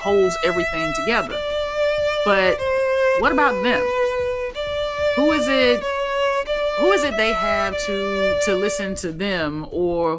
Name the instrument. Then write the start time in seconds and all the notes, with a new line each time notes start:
violin
0.00 E5
1.30 D5
2.58 C5
3.23 B4
4.54 D5
5.81 C#5
6.46 D5
7.10 E5
7.71 D5